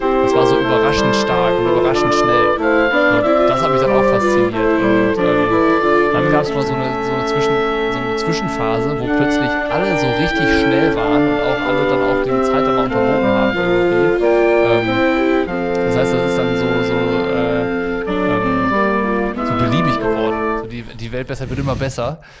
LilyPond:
<<
  \new Staff \with { instrumentName = "oboe" } { \time 4/4 \tempo 4 = 93 c''2. d''4 | f''4 e''4 d''4 c''4 | d''2 e''2~ | e''2 fis''4 g''4~ |
g''4 f''2 e''4 | f''2 g''2 | f''1 | d''2 e''8 d''8 c''8 d''8 | }
  \new Staff \with { instrumentName = "horn" } { \time 4/4 g'4 a'2~ a'8 b'8 | c''8 d''4 c''4 b'8 a'4~ | a'1~ | a'2. ais'4 |
a'2 g'2 | c''4 ais'8 a'8 d''4 c''8 g'8 | a'1~ | a'4 g'8 f'8 e'2 | }
  \new Staff \with { instrumentName = "viola" } { \time 4/4 e'2 f'2 | e'8 d'8 e'16 f'16 g'4 f'8 e'4 | d'8 e'8 f'8 d'8 cis'2~ | cis'2 d'2 |
e'4 d'2 c'4~ | c'4 f'2 e'4 | c'1 | d'8 c'8 ais4 b4 a4 | }
  \new Staff \with { instrumentName = "bassoon" } { \time 4/4 c'8 ais8 a8 g8 f8 e8 d4 | a8 b8 c'4 g4 a8 g8 | f8 e8 d8 f8 a2~ | a2 d'2 |
cis'4 d'4 b4 c'4 | a8 g8 f4 ais4 c'4 | f1 | fis4 g4 gis4 a4 | }
>>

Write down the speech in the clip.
Das war so überraschend stark und überraschend schnell. So, das hat mich dann auch fasziniert. Und ähm, dann gab es mal so eine, so, eine Zwischen, so eine Zwischenphase, wo plötzlich alle so richtig schnell waren und auch alle dann auch diese Zeit dann mal unterboten haben irgendwie. Ähm, das heißt, das ist dann so, so äh, ähm, so beliebig geworden. So die, die Welt besser wird immer besser.